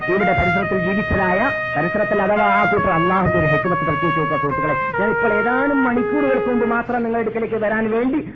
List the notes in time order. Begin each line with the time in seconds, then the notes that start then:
0.00 D#5
0.19 F5
0.62 D#5
2.35 F5
2.76 C#5
3.24 D#5
3.63 C#5
4.50 C5
4.92 A#4
5.96 G#4